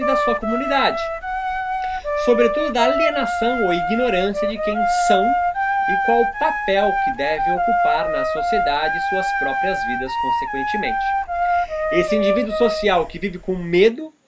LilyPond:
\new Staff \with { instrumentName = "flute" } { \time 4/4 \tempo 4 = 149 d''4 e''2 fis''4~ | fis''4 d''4.~ d''16 e''4 f''16~ | f''2~ f''8. d''8 dis''8 f''16~ | f''4.~ f''16 g''2 gis''16~ |
gis''8. g''4 gis''8 g''8 f''4 dis''16~ | dis''8. f''4 g''2~ g''16~ | g''4 ais''4 gis''4 g''4 | f''4 dis''4 d''4 dis''4 | }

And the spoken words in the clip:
e da sua comunidade. Sobretudo da alienação ou ignorância de quem são e qual o papel que devem ocupar na sociedade e suas próprias vidas, consequentemente. Esse indivíduo social que vive com medo